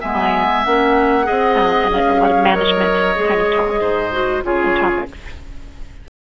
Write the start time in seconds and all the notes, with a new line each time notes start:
0.00 G#3 B3 E5 G#5
0.64 A#3 C#4 F#5
1.23 C4 G#4 D#5
1.88 C#4 F5
2.23 C#5
2.52 F#3 A#4 D#5
3.15 G#3 G#4
3.80 G#2 C5
4.11 F#4
4.42 C#3 F4 G#4 C#5